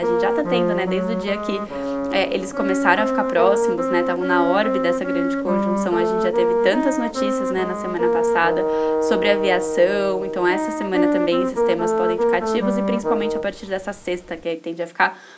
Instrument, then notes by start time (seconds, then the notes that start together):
bassoon
0.01 A#3
0.43 F3
0.85 F#3
1.25 G#3
1.68 C#3
2.51 C#4
2.95 C4
3.35 A#3
3.76 C4
4.18 C#4
4.61 C4
5.01 C#4
5.45 G3
5.90 A3
6.31 A#3
6.70 D#4
7.13 C4
7.56 G#3
7.97 A#3
8.42 D#3
10.48 D#4
10.92 D4
11.30 C4
11.55 A#3
11.77 A3
12.16 A#3
12.39 A3
12.59 G3
13.02 D#3